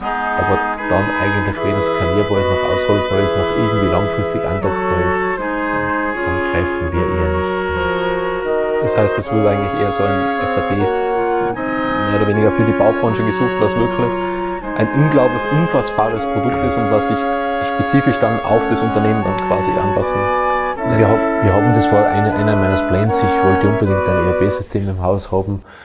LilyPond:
<<
  \new Staff \with { instrumentName = "flute" } { \time 4/4 \tempo 4 = 78 gis'4 b'4 e''4 dis''4 | e''2 cis''4 c''4 | cis''2. dis''4 | f''2 fis''4 gis''4~ |
gis''4 ais''2 gis''4~ | gis''4 f''2. | fis''4 a''4 gis''4 e''4 | fis''4 e''4 fis''8. e''16 d''4 | }
  \new Staff \with { instrumentName = "oboe" } { \time 4/4 dis'4 gis'4 b'2~ | b'2 a'4 gis'4~ | gis'4 ais'2~ ais'8 c''8 | cis''2. dis''4 |
cis''2. c''4~ | c''4 cis''2.~ | cis''2 d''4 a'4~ | a'4 b'4 cis''4 b'4 | }
  \new Staff \with { instrumentName = "clarinet" } { \time 4/4 b4 dis'4 gis'4 fis'4 | gis'2 fis'4 dis'4 | f'4 fis'2. | gis'2 fis'8 f'8 dis'4 |
f'4 fis'4 f'4 dis'4 | gis'1 | cis'4 fis'2 e'4 | d'2 cis'4 fis'4 | }
  \new Staff \with { instrumentName = "bassoon" } { \time 4/4 gis2 e4 b4 | e2 fis4 gis4 | cis4 fis4 f4 dis4 | cis4 cis'8 c'8 ais4 c'4 |
cis'4 fis2 gis4~ | gis4 cis'2. | a8 gis8 fis4 b4 cis'4 | d'4 gis4 ais4 b4 | }
>>